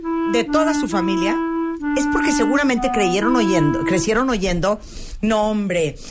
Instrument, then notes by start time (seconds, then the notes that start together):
clarinet
0.00 E4
0.44 D4
0.88 E4
1.78 D4
2.72 B3
3.17 E4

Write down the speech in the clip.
de toda su familia. Es porque seguramente creyeron oyendo, crecieron oyendo, no hombre,